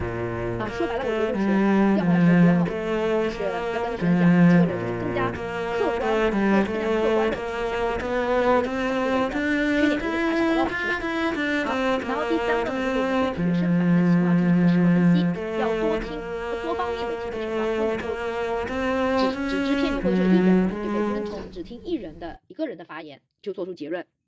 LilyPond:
\new Staff \with { instrumentName = "cello" } { \time 4/4 \tempo 4 = 90 ais,4 ais8 a8 g4 f4 | a4 ais4 f4 ais,4 | ais4 a8 g8 a4 ais4 | b4 c'4 d'4 e'4 |
f'8 e'8 d'8 c'8 ais4 c'4 | f2. a4 | ais2 a4 ais4 | c'4 cis'4 fis4 gis4 | }